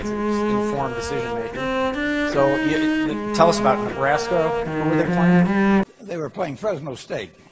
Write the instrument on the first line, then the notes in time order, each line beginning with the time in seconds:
cello
0.02 G#3
0.76 A#3
1.55 C4
1.94 D4
2.35 D#4
3.09 G#3
3.92 A#3
4.66 D#3
5.07 F3
5.45 G3